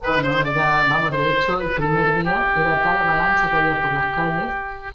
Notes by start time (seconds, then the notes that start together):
0.03 B4
0.23 C5
0.44 D5
1.11 C5
1.59 B4
1.80 A4
2.24 G4